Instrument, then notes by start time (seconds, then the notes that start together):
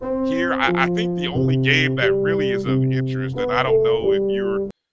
tuba
0.01 C4
0.66 F3
1.34 C3
2.00 G3
2.65 C3
3.35 B3
3.66 A3
4.02 G3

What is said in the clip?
here. I, I think the only game that really is of interest, and I don't know if you're,